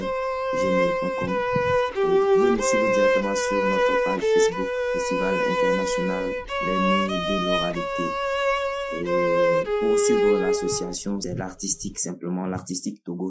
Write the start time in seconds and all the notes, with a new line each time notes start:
0.00 C5
1.27 B4
1.95 G4
2.58 C5
3.21 B4
4.21 A4
4.52 B4
6.48 C#5
7.08 D#5
7.74 C#5
9.05 C5
9.64 G#4